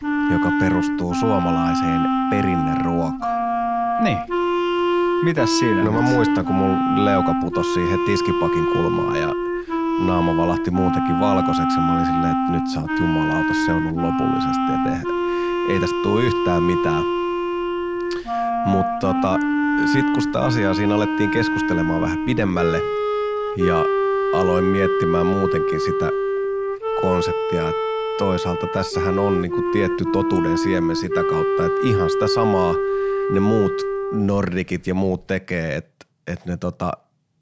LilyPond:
\new Staff \with { instrumentName = "clarinet" } { \time 4/4 \tempo 4 = 56 d'4 c'2 ais4 | f'4 e'8 d'8 c'4 f'4~ | f'4 e'4 c'2 | dis'4 c'4 f'2~ |
f'4 ais8. c'16 d'4 dis'4~ | dis'4 gis'4 g'2~ | g'4 a'2 g'8 f'8 | e'4 g'2. | }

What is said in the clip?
joka perustuu suomalaiseen perinneruokaan. Niin. Mitäs siinä No mä nyt? muistan, kun mun leuka putosi siihen tiskipakin kulmaan ja naama valahti muutenkin valkoiseksi. Mä olin silleen, että nyt sä oot jumalauta seonnut lopullisesti, että ei, ei tästä tule yhtään mitään. Mutta tota, sitten kun sitä asiaa siinä alettiin keskustelemaan vähän pidemmälle ja aloin miettimään muutenkin sitä konseptia, että toisaalta tässähän on niin kuin tietty totuuden siemen sitä kautta, että ihan sitä samaa ne muut nordikit ja muut tekee, että et ne tota,